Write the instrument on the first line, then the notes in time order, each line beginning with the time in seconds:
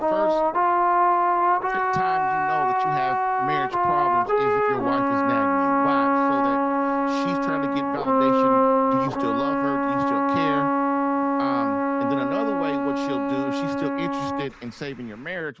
trombone
0.00 D#4
0.54 F4
1.62 F#4
3.72 F4
4.28 G#4
4.79 C#4
8.04 C4
9.14 C#4